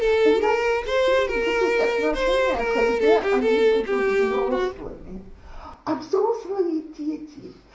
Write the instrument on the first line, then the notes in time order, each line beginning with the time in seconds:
violin
0.00 A4
0.41 A#4
0.86 C5
1.27 A#4
2.14 C5
2.58 A#4
3.00 A4
3.22 G4
3.41 A4
3.86 G4
4.50 F#4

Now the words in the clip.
У нас с детьми будут отношения, когда они будут взрослыми. А взрослые дети,